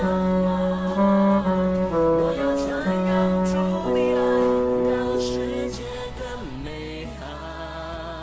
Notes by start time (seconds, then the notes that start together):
0.00 F#3
0.94 G3
1.43 F#3
1.89 E3
2.33 C#3
2.84 F#3
3.82 B2